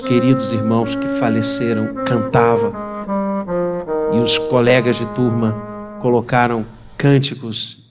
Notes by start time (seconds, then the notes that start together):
0.00 C4
0.80 C#4
1.94 C4
2.31 A#3
2.72 G#3
3.06 G3
3.46 F3
3.85 D#3
4.63 G#3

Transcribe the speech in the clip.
queridos irmãos que faleceram cantava e os colegas de turma colocaram cânticos